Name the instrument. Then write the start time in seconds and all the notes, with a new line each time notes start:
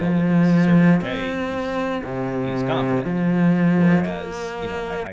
cello
0.00 F3
1.00 C4
2.04 C3
3.04 F3
4.04 A#3